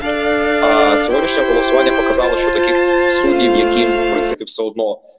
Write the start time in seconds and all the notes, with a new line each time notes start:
0.00 D4 A4 D5 F5
1.09 E4 G4 C5 G5
2.19 F4 A5
3.28 A3 F5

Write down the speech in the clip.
А сьогоднішнє голосування показало, що таких суддів, яким в принципі все одно